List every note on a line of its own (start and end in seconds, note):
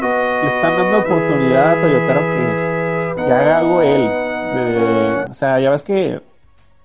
0.00 1.04 B3
0.00 1.06 F#4
0.00 4.74 B4
0.00 1.04 D#5
1.04 3.14 E3
1.04 3.16 G#4
1.04 3.15 E5
3.16 4.74 B3
3.16 4.74 D#4
3.16 5.27 F#5
4.74 5.26 A#3
4.74 5.27 C#4
4.74 5.27 C#5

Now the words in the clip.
le están dando oportunidad a Toyotaro que, es- que haga algo él. De- o sea, ya ves que.